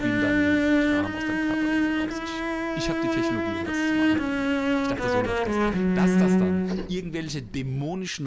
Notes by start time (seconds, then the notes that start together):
0.00 D4
1.04 D#4
2.09 E4
3.65 D#4
4.18 C#4
4.98 B3
5.25 A#3
5.46 G#3
5.73 F#3